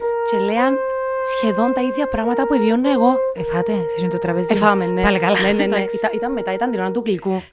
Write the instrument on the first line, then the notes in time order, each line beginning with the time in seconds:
horn
0.00 A#4
0.55 C5
2.22 A#4
2.82 C5
3.36 A#4